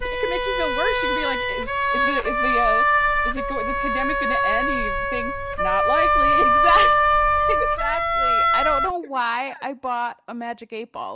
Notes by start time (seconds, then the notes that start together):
0.00 B4
1.66 C#5
2.23 D5
3.35 C#5
5.57 D5
7.77 E5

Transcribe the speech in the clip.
It can make you feel worse. You can be like, is is the is the uh is it go the pandemic going to end? And you think not likely. Exactly. exactly. I don't know why I bought a magic eight ball.